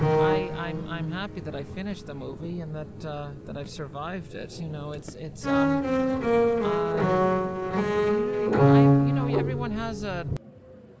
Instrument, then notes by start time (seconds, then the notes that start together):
double bass
0.00 D#3
0.77 G#3
5.43 C#4
5.82 C4
6.22 A#3
6.60 G#3
7.00 F#3
7.77 G#3
8.56 C#3